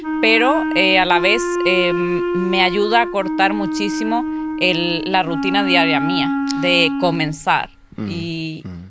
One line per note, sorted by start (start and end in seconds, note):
0.00 1.05 D#4
1.09 3.17 F4
3.17 5.24 D#4
5.24 7.34 C#4